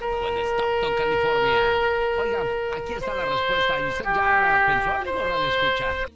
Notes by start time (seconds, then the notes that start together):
0.00 A#4
3.01 C5
4.04 G4
5.05 C5